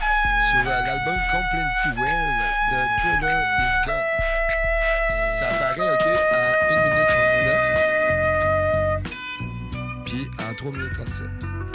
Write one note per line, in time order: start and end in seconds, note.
0.00 0.65 G#5
0.65 1.94 F#5
1.95 3.21 G#5
3.21 3.86 F#5
3.87 5.78 E5
5.78 9.01 D#5